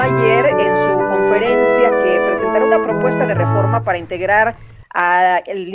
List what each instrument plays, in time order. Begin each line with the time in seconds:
0.00 tuba C3, trombone E4, horn G4, trumpet C5
0.47 tuba F#3, trombone D4, horn A4, trumpet D5
0.94 tuba G3, horn G4, trumpet B4
1.44 tuba G#3, trombone B3, horn E4, trumpet E5
1.91 trumpet D5
2.38 tuba A3, trombone A3, trumpet C#5
2.86 tuba E3, trombone G#3, trumpet B4
3.33 tuba A2, trombone C#4, trumpet A4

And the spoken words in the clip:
ayer en su conferencia que presentará una propuesta de reforma para integrar al